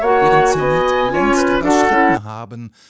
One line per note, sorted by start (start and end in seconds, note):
0.00 0.55 A#3
0.00 1.09 F#4
0.00 0.54 C#5
0.00 0.51 F#5
0.51 1.59 G#5
0.58 1.13 B3
0.58 1.12 D#5
1.09 1.61 C#4
1.09 1.62 F4
1.09 1.36 C#5
1.36 1.63 B4
1.61 1.88 D4
1.61 1.89 F#4
1.61 2.17 A4
1.61 2.17 F#5
1.90 2.17 C#4
1.90 2.17 E4